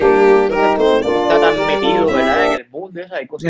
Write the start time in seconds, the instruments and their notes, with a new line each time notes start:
0.00 tuba G3, horn A#3, saxophone D4, violin G4
0.50 horn D#4, saxophone G4, violin A#4
0.76 tuba A3, saxophone C4, violin C5
1.02 tuba A#3, horn D4, saxophone F4, violin D5
1.28 tuba A3
1.56 tuba G3, horn G4, saxophone A#4
1.81 horn F4, saxophone A4
2.05 tuba C4, horn E4, saxophone G4, violin E5
2.31 tuba A#3, horn D4